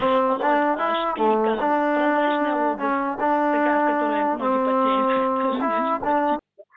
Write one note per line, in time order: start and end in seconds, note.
0.00 0.40 C4
0.42 0.78 D4
0.78 1.17 E4
1.17 1.57 A3
1.60 2.78 D4
2.78 3.18 C#4
3.19 4.39 D4
4.39 5.59 C4
5.60 6.00 E4
6.03 6.39 D4